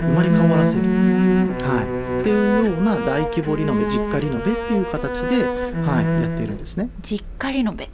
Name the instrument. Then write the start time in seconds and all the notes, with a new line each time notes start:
cello
0.00 E3
0.73 F#3
1.49 B2
2.27 B3
2.66 A#3
3.45 G#3
4.20 A#3
4.95 B3
5.72 E3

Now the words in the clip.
生まれ変わらせる、うん。はい、っていうような大規模リノベ実家リノベっていう形で、はい、やっているんですね。実家リノベ。